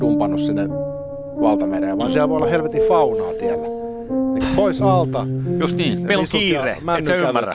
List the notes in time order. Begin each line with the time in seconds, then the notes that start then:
0.00 D4
0.69 C#4
1.36 D4
2.05 C4
2.39 A#3
2.72 A3
3.40 A#3
4.09 C4
4.78 C3
5.45 F3